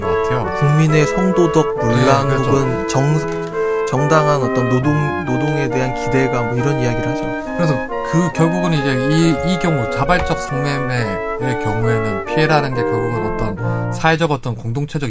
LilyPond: <<
  \new Staff \with { instrumentName = "trumpet" } { \time 4/4 \tempo 4 = 137 cis''4 d''4 e''4 cis''4 | d''4 cis''4 b'2 | c''4 d''4 dis''4 gis''4 | g''4 f''2 g''4~ |
g''4 gis''4 ais''4 gis''4~ | gis''4 f''2 fis''4 | d''4 e''4 fis''4 e''4 | d''4 c''2 ais'4 | }
  \new Staff \with { instrumentName = "horn" } { \time 4/4 a'2 b'4. a'8~ | a'8 gis'8 a'2 gis'4 | a'4 g'2 f'4 | ais'1~ |
ais'4 c''4 cis''4 dis''4 | c''4 cis''2. | b'4 a'2~ a'8 g'8 | f'4 g'4 f'8 dis'8 d'4 | }
  \new Staff \with { instrumentName = "trombone" } { \time 4/4 e'4 fis'4 e'2 | d'4 e'2.~ | e'4 d'4 c'4 f'4 | dis'4 d'2 dis'4~ |
dis'2 f'4 dis'4 | gis'2. fis'4~ | fis'4 e'4 d'4 cis'4 | d'8 a8 ais4 a4 f4 | }
  \new Staff \with { instrumentName = "tuba" } { \time 4/4 a4 fis4 gis4 a4 | b4 cis'8 d'8 e'4 e4 | a4 b4 c'4 d'4 | dis'4 ais2 dis'4 |
d'4 c'4 ais4 c'4 | gis4 cis'4. b8 ais4 | b4 cis'4 d'4 a4 | ais4 dis4 f4 ais,4 | }
>>